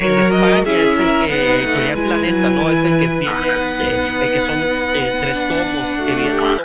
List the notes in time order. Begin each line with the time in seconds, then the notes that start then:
0.00 F#3 F#4 A#4 C#5
0.31 D#5
0.65 C#4 E4 G#4 E5
0.97 A#4
1.28 B3 D#4 B4 F#5
1.62 A3
1.94 G#3 E4 G#5
2.28 F#3
2.61 E3
3.21 B3 D#4 F#5
5.33 D4
5.96 A3 F#4
6.31 G4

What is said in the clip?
el, de España es el que Editorial Planeta, ¿no? Es el que viene, de, el que son en tres tomos, que viene el